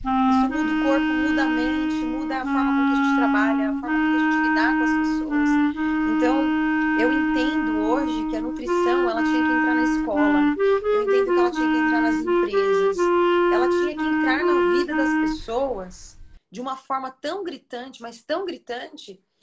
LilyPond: \new Staff \with { instrumentName = "clarinet" } { \time 4/4 \tempo 4 = 125 c'4 dis'2.~ | dis'4 cis'2. | dis'2. d'4 | dis'1~ |
dis'2 f'4 dis'4~ | dis'4 d'4 g'8 gis'8 g'8 f'8 | dis'4. f'8 g'4 f'4~ | f'4 dis'4 f'4 dis'4 | }